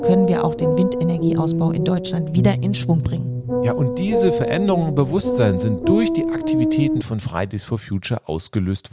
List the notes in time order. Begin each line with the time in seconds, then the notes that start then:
0.00 A#3
0.60 B3
1.18 E3
1.76 F#3
2.34 B2
3.49 B3
4.10 A#3
4.67 F#3
5.23 B3
5.83 E4
6.40 D#4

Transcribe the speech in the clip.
können wir auch den Windenergieausbau in Deutschland wieder in Schwung bringen. Ja, und diese Veränderungen im Bewusstsein sind durch die Aktivitäten von Fridays for Future ausgelöst